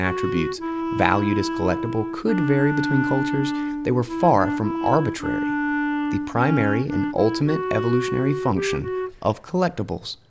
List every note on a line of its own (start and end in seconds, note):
0.00 0.56 F#4
0.57 2.22 E4
2.22 4.04 D4
4.06 4.34 E4
4.34 4.60 D4
4.60 5.16 E4
5.19 6.31 D4
6.31 6.85 C#4
6.85 7.13 D4
7.14 7.42 E4
7.44 8.53 F#4
8.53 8.80 G4
8.80 9.08 F#4